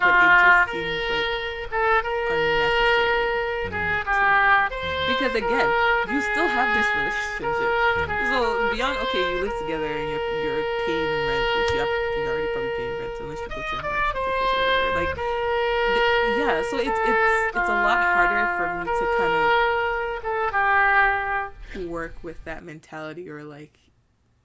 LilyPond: \new Staff \with { instrumentName = "oboe" } { \time 4/4 \tempo 4 = 89 f'4 ais'4. a'8 ais'4~ | ais'4. gis'8 g'4 c''4 | ais'4 gis'2 ais'4 | gis'8 ais'8 c''4 ais'2~ |
ais'1 | dis''8 d''8 c''4. ais'4.~ | ais'4 a'4 f'2 | ais'2 a'8 g'4. | }